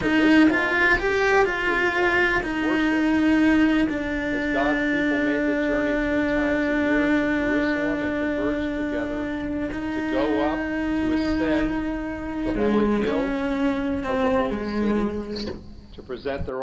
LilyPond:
\new Staff \with { instrumentName = "cello" } { \time 4/4 \tempo 4 = 124 dis'4 f'4 g'4 f'4~ | f'4 dis'2. | d'1~ | d'1~ |
d'1 | dis'1~ | dis'2 gis4 cis'4~ | cis'4 c'4 gis2 | }